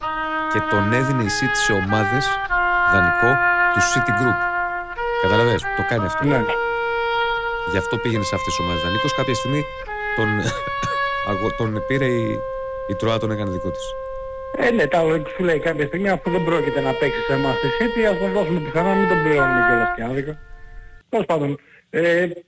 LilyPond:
\new Staff \with { instrumentName = "oboe" } { \time 4/4 \tempo 4 = 96 dis'2 gis'4 g'4 | f'1 | ais'4 g'8 dis'8 ais'2~ | ais'4 c''2~ c''8. gis'16~ |
gis'8. cis''2 c''4~ c''16~ | c''1~ | c''2 ais'2~ | ais'2 a'4 f'4 | }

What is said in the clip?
και τον έδινε η City σε ομάδες δανεικό του City Group. Καταλαβες, το κάνει αυτό. Ναι. Γι' αυτό πήγαινε σε αυτές τις ομάδες δανεικός. Κάποια στιγμή τον, αγο- τον πήρε η, η Τροά, τον έκανε δικό της. Ε, ναι, τα σου λέει κάποια στιγμή αφού δεν πρόκειται να παίξει σε εμάς στη City, ας τον δώσουμε πιθανά, μην τον πληρώνουμε κιόλας και άδικα. Τέλος πάντων, ε,